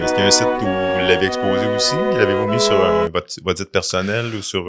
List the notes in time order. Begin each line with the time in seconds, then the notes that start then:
0.00 B3 D#4 F#4 B4
0.61 A#3 C#4 C#5
1.24 B3 D#5
1.86 F#4 B4
2.18 A#3
2.46 G#3 G#4 E5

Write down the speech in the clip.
Est-ce qu'il y a un site où vous l'avez exposé aussi? L'avez-vous mis sur votre, site personnel ou sur.